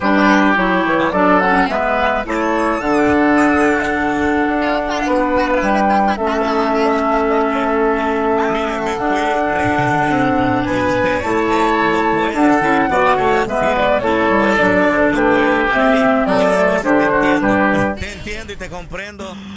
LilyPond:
<<
  \new Staff \with { instrumentName = "flute" } { \time 4/4 \tempo 4 = 107 b'4 cis''4 d''8 fis''8 e''4 | cis''4 fis''2.~ | fis''2 g''4 e''4~ | e''1 |
fis''2. gis''4 | a''2 fis''2 | e''8 d''8 cis''4 d''4 b'4 | e''4 d''4 c''4 b'4 | }
  \new Staff \with { instrumentName = "oboe" } { \time 4/4 g'2 a'4 b'4 | a'1~ | a'4 b'2 a'4~ | a'1~ |
a'2. b'4 | cis''2 a'4 d''8 cis''8 | b'4 a'2 g'4~ | g'4 a'4 g'8 fis'8 g'4 | }
  \new Staff \with { instrumentName = "clarinet" } { \time 4/4 d'4 e'4 d'8 cis'8 b4 | e'4 d'2.~ | d'2. cis'4~ | cis'1 |
d'1 | e'2 d'8 e'8 fis'4 | b4 e'4 d'2 | c'4. a8 d'2 | }
  \new Staff \with { instrumentName = "bassoon" } { \time 4/4 g4 fis8 e8 fis4 gis4 | a4 d2. | d'4 b4 g4 a4~ | a1 |
d'2 c'4 b4 | a2 d'8 cis'8 b8 a8 | gis4 a8 g8 fis8 d8 a4 | c'4 fis4 d4 g4 | }
>>